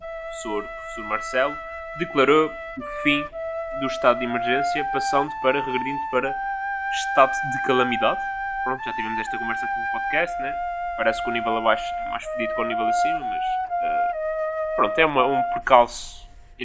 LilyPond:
\new Staff \with { instrumentName = "flute" } { \time 4/4 \tempo 4 = 123 e''1~ | e''4.~ e''16 d''4 e''4~ e''16~ | e''8. f''4 g''4 a''4~ a''16~ | a''8. g''2.~ g''16~ |
g''2 a''4 g''4~ | g''4 f''2.~ | f''4 dis''4 f''4 fis''4 | f''4 dis''2 f''4 | }